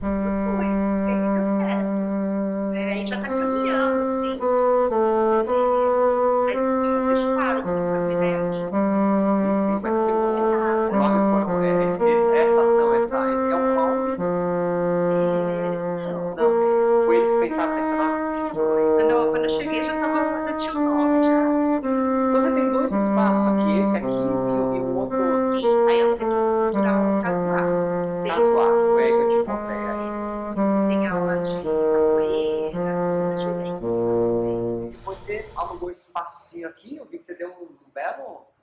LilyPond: \new Staff \with { instrumentName = "bassoon" } { \time 4/4 \tempo 4 = 55 g2. c'4 | b8 a8 b4 c'4 f4 | g4 a4 g8 f8 ais4 | c'4 f2 ais4 |
dis'4 dis4 dis'4 d'4 | c'4 g4 c4 c'8 ais8 | a8 g8 f4 ais4 gis4 | g8 f8 dis4 f4 ais,4 | }